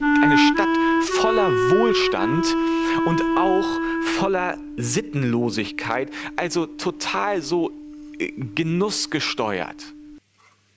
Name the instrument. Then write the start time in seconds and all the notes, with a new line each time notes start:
clarinet
0.00 D4
0.54 E4
1.07 F#4
2.16 E4
4.28 D4